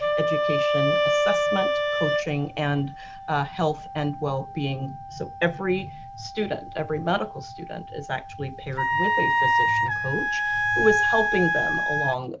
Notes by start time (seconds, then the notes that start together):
0.00 D5
2.23 G5
8.76 A#5
9.87 G#5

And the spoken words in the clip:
Education, Assessment, Coaching, and uh, Health and Well-being. So every student, every medical student is actually paired with a physician coach who is helping them along